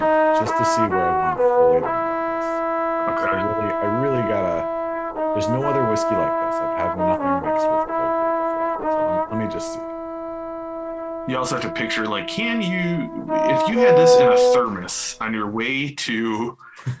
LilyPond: \new Staff \with { instrumentName = "trombone" } { \time 4/4 \tempo 4 = 131 dis'4 e'4 fis'4 b4 | e'1~ | e'2.~ e'16 dis'8.~ | dis'16 e'2. dis'8 cis'16~ |
cis'16 dis'4 e'2 dis'8.~ | dis'16 e'2.~ e'8.~ | e'1~ | e'4 dis'4 b2 | }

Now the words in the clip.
just to see where I want to fully land on this. Okay. I really I really gotta there's no other whiskey like this. I've had nothing mixed with a cold brew before. So let me let me just see. You also have to picture like, can you, if you had this in a thermos on your way to